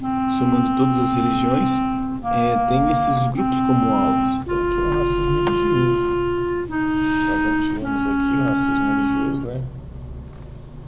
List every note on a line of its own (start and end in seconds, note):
0.00 2.21 C4
2.21 3.32 A#3
3.33 4.44 C4
4.45 6.68 F4
6.68 7.79 D#4
7.80 9.46 C#4